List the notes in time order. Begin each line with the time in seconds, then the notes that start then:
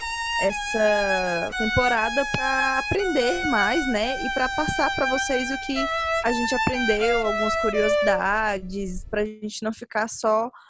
0.00 A#5
0.49 G#5
1.51 F#5
1.96 G#5
2.98 F#5
4.02 G5
5.75 E5
6.25 A5
6.73 G5
7.00 F5
7.24 E5
7.73 D5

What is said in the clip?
essa temporada para aprender mais, né? E para passar para vocês o que a gente aprendeu, algumas curiosidades, para a gente não ficar só